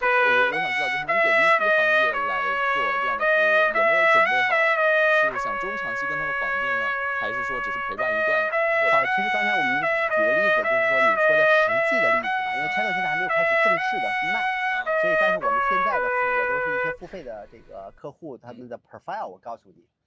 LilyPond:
\new Staff \with { instrumentName = "trumpet" } { \time 4/4 \tempo 4 = 113 b'4 fis''4 e''4 dis''4 | cis''2 dis''4 e''4 | fis''8 e''8 dis''4 cis''2~ | cis''2. dis''4 |
e''4 fis''4. e''8 dis''4 | e''4 dis''4 e''4 fis''4~ | fis''4 e''4 fis''2 | dis''4 cis''4 b'2 | }